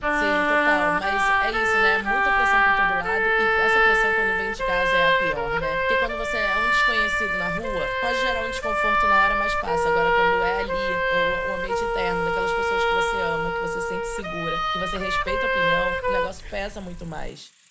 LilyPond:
\new Staff \with { instrumentName = "oboe" } { \time 4/4 \tempo 4 = 118 d'2 g'4 a'4 | g'2 a'2~ | a'4 c''4. ais'8 c''4 | d''2. c''4~ |
c''4 d''2 ais'4~ | ais'4 c''2 ais'4~ | ais'1 | dis''4. d''8 c''4. b'8 | }